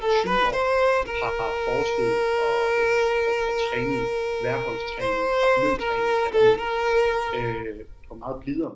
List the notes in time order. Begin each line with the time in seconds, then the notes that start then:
0.00 A4
0.26 B4
0.52 C5
1.05 A#4
4.99 C5
5.78 A#4
6.32 A4
6.57 A#4